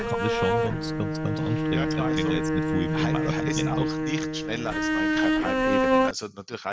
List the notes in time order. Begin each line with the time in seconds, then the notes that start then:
0.00 A#3
0.70 D#3
4.71 D#4
5.44 C4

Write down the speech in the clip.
kann das schon ganz ganz ganz anstrengend ja, sein, also wenn man jetzt nicht viel im, im Marathon heißt auch nicht schneller als 9 kmh im Ebenen, also natürlich auch